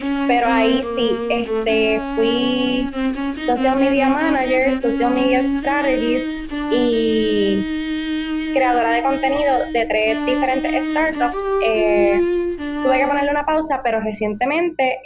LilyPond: \new Staff \with { instrumentName = "viola" } { \time 4/4 \tempo 4 = 143 cis'4 c'4 ais4. a8 | cis'2. c'8 cis'8 | dis'8 c'8 cis'8 c'8 cis'8 dis'8 c'8 cis'8~ | cis'4. dis'2 d'8~ |
d'8 dis'2.~ dis'8~ | dis'1 | d'4 dis'4. d'8 g'4 | f'2 d'2 | }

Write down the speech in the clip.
Pero ahí sí, este, fui social media manager, social media strategist y creadora de contenido de tres diferentes startups. Eh, tuve que ponerle una pausa, pero recientemente